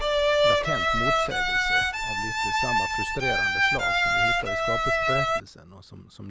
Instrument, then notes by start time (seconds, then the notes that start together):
violin
0.00 D5
0.64 E5
1.30 F#5
1.93 A5
3.19 G5
3.78 F5
4.45 E5